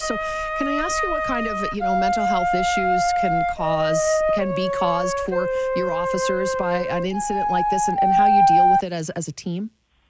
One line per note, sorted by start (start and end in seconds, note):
0.00 1.75 D#5
1.79 3.55 F5
3.56 4.39 D#5
4.39 5.27 C#5
5.30 7.07 C5
7.07 7.93 G#5
7.93 8.81 G5